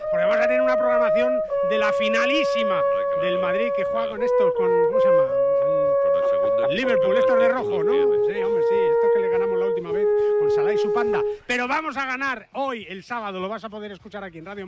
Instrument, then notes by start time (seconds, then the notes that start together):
horn
0.00 D#5
1.48 C#5
4.17 B4
4.54 A#4
4.92 C5
5.27 C#5
6.82 C5
7.58 G#4
8.34 A#4
9.86 G#4